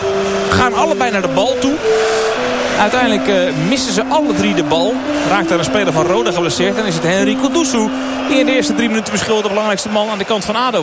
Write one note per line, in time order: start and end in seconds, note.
0.00 1.18 G3
1.20 1.46 C4
1.46 1.75 B3
1.81 2.35 A3
2.35 2.94 B3
2.98 4.15 C4
4.15 4.73 D4
4.73 5.03 C4
5.05 5.34 D4
5.34 5.64 E4
5.65 5.95 C4
5.97 6.56 F4
6.56 7.15 B3
7.17 8.31 C4
8.31 8.90 D4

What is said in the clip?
gaan allebei naar de bal toe. Uiteindelijk uh, missen ze alle drie de bal. Raakt daar een speler van Roda geblesseerd. En is het Henry Kudusu Die in de eerste drie minuten misschien de belangrijkste man aan de kant van ADO